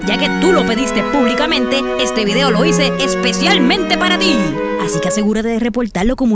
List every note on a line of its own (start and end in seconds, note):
0.00 0.75 F#3
0.00 0.75 C#4
0.00 0.76 A#4
0.00 0.74 F#5
0.74 1.12 G#3
0.74 3.00 B3
0.74 1.50 B4
0.74 1.49 E5
1.15 1.52 A#3
1.50 2.25 B3
1.50 2.25 F#4
1.50 2.25 D#5
2.25 3.00 F3
2.25 2.98 G#4
2.25 3.75 C#5
2.98 3.75 F#3
2.98 4.50 A#3
2.98 3.36 F#4
3.41 3.74 E4
3.74 4.50 G3
3.74 5.24 D#4
3.74 4.12 D#5
4.13 4.51 C#5
4.50 5.25 G#3
4.50 5.26 G#3
4.50 4.90 B4
4.91 5.28 C#5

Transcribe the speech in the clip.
ya que tú lo pediste públicamente, este video lo hice especialmente para ti. Así que asegúrate de reportarlo como